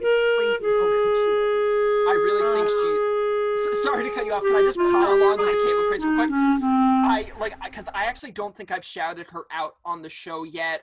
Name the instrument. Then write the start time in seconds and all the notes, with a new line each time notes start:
clarinet
0.00 A#4
0.60 G#4
4.41 G4
4.75 F4
5.06 G4
5.34 G#4
5.97 D#4
6.28 C#4
6.58 C4